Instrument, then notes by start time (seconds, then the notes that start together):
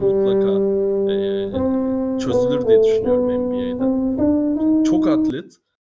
tuba
0.00 G3
1.53 C4
2.30 B3
2.64 A3
3.04 B3
3.79 C4
4.18 D4
4.55 D#4